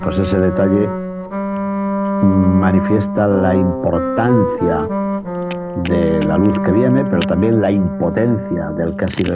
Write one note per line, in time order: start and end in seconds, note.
0.00 1.29 F#3
1.29 3.25 G3
3.28 3.91 C3
3.91 4.24 C4
4.26 4.57 B3
4.57 4.87 A3
4.87 5.20 G3
5.24 5.86 F3
5.86 9.12 G3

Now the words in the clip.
pues ese detalle manifiesta la importancia de la luz que viene, pero también la impotencia del que ha sido